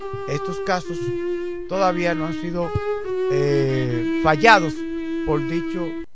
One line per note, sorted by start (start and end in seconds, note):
0.00 0.84 G4
0.84 1.70 F4
1.71 2.57 D#4
2.63 3.04 G#4
3.04 3.47 F#4
3.48 3.67 E4
3.67 3.89 D#4
3.90 4.31 E4
4.31 4.74 D#4
4.75 6.04 E4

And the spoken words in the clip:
Estos casos todavía no han sido eh, fallados por dicho